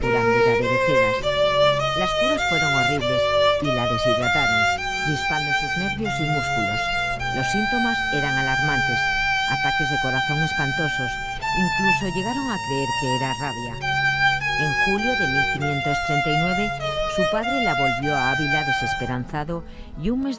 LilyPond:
\new Staff \with { instrumentName = "violin" } { \time 4/4 \tempo 4 = 100 ais'4 c''4 d''4 dis''4 | f''4 d''4 dis''4 f''4 | g''2 f''2 | g''1~ |
g''2. a''4 | ais''2. g''4 | gis''4 g''4 f''2 | dis''4 f''4 g''2 | }